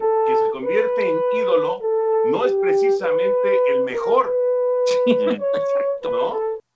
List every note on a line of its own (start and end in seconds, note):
0.00 0.59 A4
0.62 1.80 B4
1.80 2.40 A4
2.41 3.00 G4
3.00 3.90 B4
3.92 4.22 A#4
4.22 5.38 B4
5.38 5.98 C#5
6.01 6.31 B4
6.31 6.60 A4